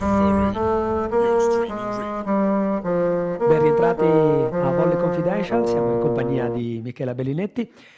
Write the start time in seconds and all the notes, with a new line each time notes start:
0.00 G3
0.53 A3
1.10 A#3
1.68 G#3
2.25 G3
2.83 F3
3.38 A#3
3.96 D#3
4.50 F3
5.47 A#2